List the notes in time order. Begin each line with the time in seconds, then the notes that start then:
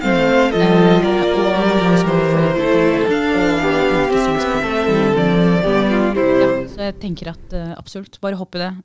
0.00 A3 C4 C5 F5
0.50 F3 F4 A4 D#5
1.02 A#3 A#4 D5
1.54 G3 G4
1.79 F3
2.04 E3 C5
2.54 A3 E4 A4
3.07 D4 F5
3.60 B3 G4
4.08 C4 E5
4.37 B3
4.61 A3 A4
4.87 G3
5.15 F3 D5
5.61 G3 B3 G4
5.90 F4
6.12 G3 E4 C5
6.18 C3